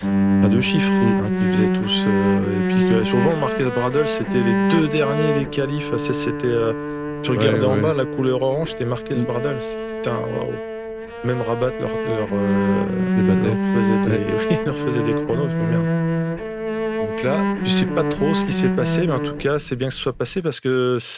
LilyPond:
\new Staff \with { instrumentName = "cello" } { \time 4/4 \tempo 4 = 99 g,4 g4 fis4 g4 | fis4 g8 a8 b8 a8 g4 | a4 d2.~ | d2~ d16 a4.~ a16~ |
a2~ a16 ais4 a8.~ | a16 g4 fis4 g4 a8.~ | a16 d4 e4.~ e16 a4~ | a8 g8 fis8 d8 g8 fis8 e8 d8 | }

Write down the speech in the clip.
à deux chiffres Mm. hein, qui faisaient tous. euh, et puis que souvent Marquez Bradle, c'était les deux derniers des qualifs. C'était euh, tu regardais Ouais, en ouais. bas la couleur orange, c'était Marquez Mm. Bradle. Putain, waouh. Même Rabat leur leur euh, leur faisait des, oui, leur faisait des chronos, merde. Donc là, je sais pas trop ce qui s'est passé, mais en tout cas, c'est bien que ce soit passé parce que,